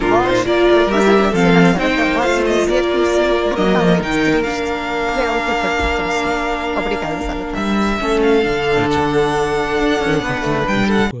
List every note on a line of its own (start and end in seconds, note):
0.00 0.45 A#2
0.00 0.21 D4
0.00 0.44 F4
0.00 0.20 A#4
0.23 0.45 D#4
0.23 0.45 C5
0.45 0.67 A#3
0.45 0.89 F4
0.45 1.30 A#4
0.45 0.90 D5
0.70 0.86 A3
0.86 1.30 G3
0.86 1.33 G4
0.86 1.34 E5
1.30 1.77 F3
1.30 1.76 C4
1.30 1.75 A4
1.30 1.79 F5
1.76 1.99 C4
1.76 2.20 D#4
1.76 2.67 C5
1.76 2.21 G5
2.00 2.22 A#3
2.21 2.66 A3
2.21 3.55 F4
2.21 2.43 F5
2.45 2.67 D#5
2.68 3.57 A#3
2.68 8.00 A#4
2.68 3.56 D5
3.55 3.77 F#3
3.55 3.99 A#3
3.55 4.00 D#5
3.77 3.99 F3
3.99 4.43 D#3
3.99 4.43 D#4
3.99 4.43 G5
4.43 7.54 A#3
4.43 7.99 D4
4.43 7.54 F5
7.54 8.00 G3
7.54 8.20 E5
7.99 8.45 A3
7.99 8.42 C#4
7.99 10.21 A4
8.22 8.88 F5
8.42 9.79 D3
8.42 11.09 D4
8.90 10.67 F#5
9.79 9.99 D4
9.99 10.20 C#4
10.20 10.41 B3
10.20 10.87 B4
10.41 10.63 A3
10.67 11.11 G3
10.67 10.89 G5
10.87 11.09 A4
10.87 11.11 F#5